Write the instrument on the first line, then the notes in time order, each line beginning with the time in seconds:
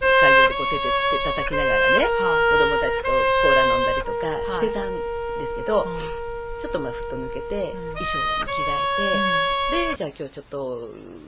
oboe
0.01 C5
0.49 C#5
1.51 C5
2.01 A#4
3.03 C5
4.04 A#4
7.94 D#5
8.47 C#5